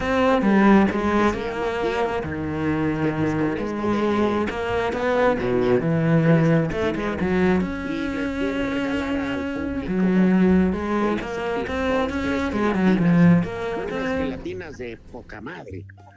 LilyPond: \new Staff \with { instrumentName = "cello" } { \time 4/4 \tempo 4 = 134 c'4 g4 gis4 ais4~ | ais4 dis2. | gis2 ais4 b4 | b,4 e2 a8 gis8 |
fis4 cis'2.~ | cis'2 fis2 | gis4 ais4 c'4 cis'4 | gis8 fis8 f4 ais4 c'4 | }